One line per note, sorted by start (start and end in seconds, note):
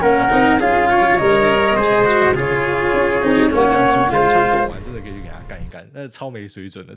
0.00 0.30 A#3
0.00 0.29 C#4
0.00 0.59 A#4
0.00 0.59 F#5
0.29 0.58 C4
0.29 0.58 D#4
0.58 1.16 C#4
0.58 1.18 F4
0.58 0.88 G#4
0.58 1.17 F5
0.90 1.75 C#5
1.17 1.76 G3
1.17 1.76 A#4
1.17 2.34 D#5
1.75 2.34 G#3
1.75 2.04 G#4
1.75 2.34 C5
2.04 2.34 F#4
2.34 2.92 C#3
2.34 3.21 F4
2.34 3.51 G#4
2.34 3.54 C#5
2.93 3.21 C#4
3.21 3.51 C4
3.21 3.50 D#4
3.50 4.10 A#3
3.50 4.07 C#4
3.50 4.12 C#5
3.50 4.11 F#5
4.07 4.68 G#3
4.07 4.65 F4
4.07 4.71 C5
4.07 4.69 F5